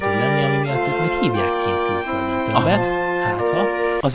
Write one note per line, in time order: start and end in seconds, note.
0.00 0.65 G3
0.00 0.68 G4
0.00 0.67 A#4
0.00 0.64 D5
0.64 1.32 A3
0.64 2.03 F4
0.64 1.34 C5
0.64 1.32 F5
1.33 2.04 A#3
1.33 2.02 D5
1.33 2.68 G5
2.03 2.71 C4
2.03 2.70 E4
2.03 3.38 C5
2.68 3.38 F3
2.68 4.01 F4
2.68 3.35 A5
3.37 4.01 A#3
3.37 4.01 A#4
3.37 4.01 D5